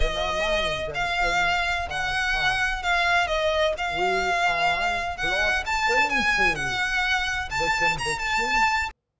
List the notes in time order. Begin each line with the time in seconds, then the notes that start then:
0.00 D#5
0.94 F5
1.90 F#5
2.83 F5
3.27 D#5
3.77 F5
5.17 F#5
5.65 A5
6.09 G#5
6.55 F#5
7.50 A5
7.98 A#5
8.18 A5